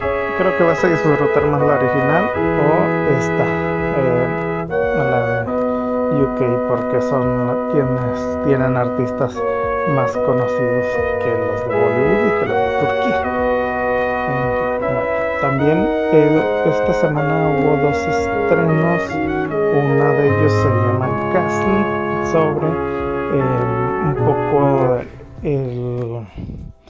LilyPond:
<<
  \new Staff \with { instrumentName = "trumpet" } { \time 4/4 \tempo 4 = 77 e''2 dis''4 e''4~ | e''2 fis''4 dis''4~ | dis''1 | cis''4 dis''2 e''4 |
fis''4 dis''2 e''4 | fis''2 f''2 | dis''8 f''16 fis''16 dis''2 cis''4~ | cis''4 gis'4 a'4 gis'4 | }
  \new Staff \with { instrumentName = "horn" } { \time 4/4 cis''4 b'2.~ | b'2 cis''4 b'4~ | b'1 | cis''4 b'2. |
cis''4 b'2. | ais'4 c''4 gis'4 ais'4~ | ais'8 fis'8 gis'4. fis'8 f'4~ | f'2 fis'4. f'8 | }
  \new Staff \with { instrumentName = "trombone" } { \time 4/4 gis'2 fis'4 gis'4~ | gis'2 fis'2~ | fis'1~ | fis'2. gis'4 |
fis'2. e'4 | dis'2 cis'2~ | cis'4. ais8 c'4 gis4~ | gis4 cis'2 d'8 cis'16 b16 | }
  \new Staff \with { instrumentName = "tuba" } { \time 4/4 cis'4 gis8 a8 b4 e4~ | e2 ais4 b4~ | b1 | ais4 b4 ais4 gis4 |
ais4 b2 cis'4 | dis'4 gis4 cis'8 c'8 ais8 gis8 | fis8 dis8 gis4 gis,4 cis4~ | cis2 fis4 b,8 cis8 | }
>>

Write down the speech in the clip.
creo que vas a disfrutar más la original o esta, eh, la de UK porque son quienes tienen artistas más conocidos que los de Bollywood y que los de Turquía. bueno, también eh, esta semana hubo dos estrenos. Una de ellos se llama Gaslit sobre em, un poco el,